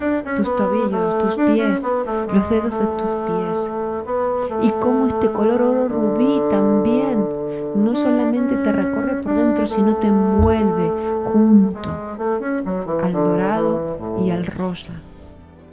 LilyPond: \new Staff \with { instrumentName = "bassoon" } { \time 4/4 \tempo 4 = 133 d'8 cis'8 b4 a4 d'8 cis'8 | b8 a8 gis4 a2~ | a4 b4 a2~ | a4 d2.~ |
d4. d'4 cis'4.~ | cis'8 d'4 a2~ a8~ | a2 gis4 a8 cis'8 | fis8 e8 d4 e4 a,4 | }